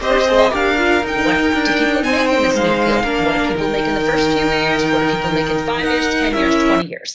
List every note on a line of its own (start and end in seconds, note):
0.00 0.51 C4
0.00 0.26 G4
0.00 0.50 C5
0.00 0.52 D#5
0.26 0.50 G#4
0.50 1.02 D4
0.50 0.75 G4
0.50 2.02 A#4
0.50 1.05 F5
0.77 1.02 F4
1.02 1.53 D#4
1.02 3.05 D#4
1.02 2.03 G5
1.53 2.03 D4
2.03 2.54 C4
2.03 3.02 C5
2.03 2.26 G#5
2.26 2.52 G5
2.54 3.03 G#3
2.54 3.56 F5
3.02 3.54 A#3
3.02 3.55 D4
3.02 6.80 A#4
3.55 5.80 D#3
3.55 6.32 D#4
3.55 5.82 G5
5.80 6.30 D#4
5.80 6.32 F#5
6.32 6.82 C#4
6.32 6.82 E4
6.32 6.82 E5